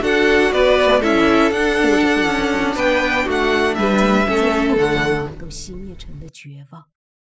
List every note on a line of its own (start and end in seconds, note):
0.00 0.51 D4
0.00 1.00 F#4
0.00 0.52 A4
0.00 0.52 F#5
0.52 1.02 B3
0.52 0.99 B4
0.52 1.02 D5
0.99 1.51 C#4
0.99 1.52 E4
0.99 2.74 A4
0.99 1.51 E5
1.51 2.26 D4
1.51 4.26 D4
1.51 2.76 F#5
2.26 2.76 C#4
2.75 3.26 B3
2.75 3.25 B4
2.75 3.27 G5
3.25 3.76 A3
3.25 3.75 F#4
3.25 3.74 F#5
3.74 4.27 G3
3.74 4.28 B4
3.74 4.74 E5
4.26 4.76 A3
4.26 4.76 C#4
4.26 5.29 A4
4.76 5.26 D3
4.76 5.26 A3
4.76 5.28 F#5